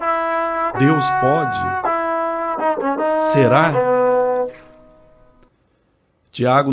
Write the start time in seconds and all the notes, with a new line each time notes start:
0.00 E4
0.74 F#4
1.84 E4
2.59 D#4
2.80 C#4
2.98 D#4
3.73 B3